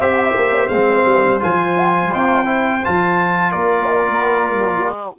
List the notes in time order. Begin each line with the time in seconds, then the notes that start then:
0.00 C4 G4 C5 E5
0.35 A#3
0.68 G#3 C4 F5
1.05 G3
1.39 F3 F4 G#5
2.14 C4 G5
2.45 E4
2.84 F3 F4 A5
3.51 A#3 A#4 D5